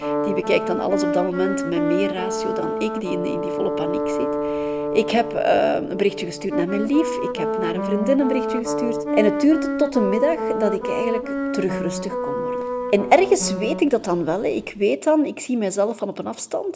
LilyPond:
\new Staff \with { instrumentName = "bassoon" } { \time 4/4 \tempo 4 = 139 d4 a4 d'4 cis'4 | d'4 a2 d4~ | d1~ | d2. d'8 cis'8 |
b4 a4 g4 a4 | d4 d'4 cis'4 b4 | a4 b4 cis'4 fis4 | b2 b,4 fis4 | }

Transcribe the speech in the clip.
Die bekijkt dan alles op dat moment met meer ratio dan ik, die in die volle paniek zit. Ik heb uh, een berichtje gestuurd naar mijn lief. Ik heb naar een vriendin een berichtje gestuurd. En het duurde tot de middag dat ik eigenlijk terug rustig kon worden. En ergens weet ik dat dan wel. Ik weet dan, ik zie mezelf van op een afstand.